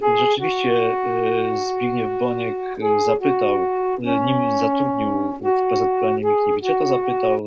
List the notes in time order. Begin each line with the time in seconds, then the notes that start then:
0.00 G#4
0.37 F#4
2.79 G#4
3.18 F#4
4.00 C#4
5.40 F#4
6.20 G#4
6.59 F#4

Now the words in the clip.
rzeczywiście e, Zbigniew Boniek zapytał nim zatrudnił w PZPN Michniewicza, to zapytał